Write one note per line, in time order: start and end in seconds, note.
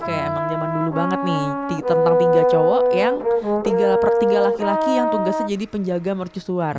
0.00 0.91 E4
0.91 1.81 C#4
1.81 3.20 B3
3.21 3.41 A#3
3.41 3.64 G#3
3.66 4.58 A#3
4.59 5.51 D#4